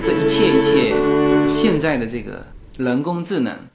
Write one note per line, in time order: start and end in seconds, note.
0.00 0.90 C#3
0.00 1.82 A3
0.00 0.87 E4
0.00 0.88 A4
0.87 1.78 D3
0.87 1.76 D4
0.87 1.76 F#4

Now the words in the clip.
这一切一切，就现在的这个人工智能